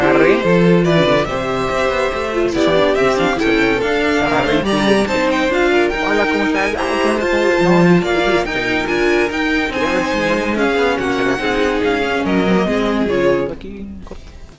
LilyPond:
<<
  \new Staff \with { instrumentName = "violin" } { \time 4/4 \tempo 4 = 142 c''2 d''4 e''4~ | e''2 d''4 e''8 f''8 | g''4 f''2 ais''4 | a''8 g''8 f''4 g''4. gis''8 |
ais''4 a''2 f''4 | g''4 gis''4 g''4 gis''4~ | gis''4 f''4 fis''2 | f''4 dis''2 cis''4 | }
  \new Staff \with { instrumentName = "violin" } { \time 4/4 g'4 a'4 b'4 c''4~ | c''2 g'2 | a'2 ais'8 c''8 d''4 | c''4. ais'2~ ais'8 |
c''2. d''4 | ais'2. c''4~ | c''4 gis'4 fis'4 gis'4~ | gis'4 ais'4 gis'2 | }
  \new Staff \with { instrumentName = "viola" } { \time 4/4 e'4 f'2 g'4~ | g'4. f'8 e'8 d'8 c'8 d'8 | e'4 d'2 g'4 | dis'4 f'4 dis'2 |
g'4 f'2. | dis'4 f'4 dis'2~ | dis'4 cis'2 dis'4~ | dis'8 cis'4 c'16 ais16 c'4 f'4 | }
  \new Staff \with { instrumentName = "cello" } { \time 4/4 c'4 f4 e8 d8 c4 | c'8 b8 a4 b4 c'4 | cis'4 d'4 ais8 a8 g4 | c'4 d'4 dis'2 |
e'4 f'4 f4 ais4 | dis'4 d'4 dis'4 c'4 | gis4 cis'8 b8 ais4 c'4 | cis'4 fis4 gis4 cis4 | }
>>